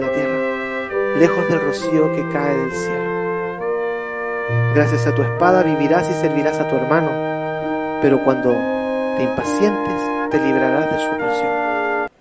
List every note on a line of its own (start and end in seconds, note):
0.00 0.90 C4
0.00 2.69 G4
0.00 0.88 C5
0.00 0.89 E5
0.89 1.79 G3
0.89 1.80 B4
0.89 1.79 D5
1.79 2.68 E3
1.79 2.25 C5
1.79 3.60 C5
2.25 2.69 A#4
2.69 3.57 F3
2.69 5.35 F4
2.69 3.57 A4
3.57 4.47 A#3
3.57 8.49 A#4
3.57 5.39 D5
4.48 5.36 A#2
5.35 7.60 D#3
5.35 9.38 D#4
5.35 8.48 G5
7.61 8.05 D#4
8.05 8.49 D4
8.48 9.39 C4
8.48 9.37 C5
8.48 10.27 G#5
9.37 10.29 D4
9.37 10.29 F4
9.37 11.61 A#4
10.29 11.18 D#4
10.29 11.19 D#4
10.29 11.18 G5
11.18 12.08 A#3
11.18 12.08 D4
11.18 12.08 F5
11.63 12.08 G#4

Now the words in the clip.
la tierra, lejos del rocío que cae del cielo. Gracias a tu espada vivirás y servirás a tu hermano, pero cuando te impacientes te librarás de su opresión.